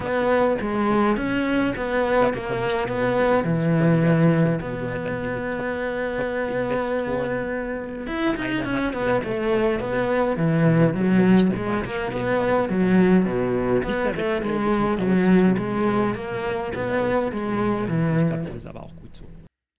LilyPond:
\new Staff \with { instrumentName = "cello" } { \time 4/4 \tempo 4 = 104 b4 gis4 cis'4 b4 | ais4 b4 e2 | b1~ | b2 e'8 dis'8 cis'8 b8 |
a4 b4 e4 fis4 | gis8 ais8 b4 fis4 b,4 | b8 a8 gis4 fis4 gis4 | ais4 b4 gis4 e4 | }